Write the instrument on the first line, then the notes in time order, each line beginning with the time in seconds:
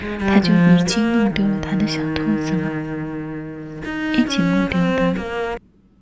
cello
0.01 G#3
0.20 G3
0.42 F3
0.89 A#3
1.30 D#3
3.84 D#4
4.27 C#4
4.71 C4
5.17 A#3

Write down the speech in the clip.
他就已经弄丢了他的小兔子了。一起弄丢的，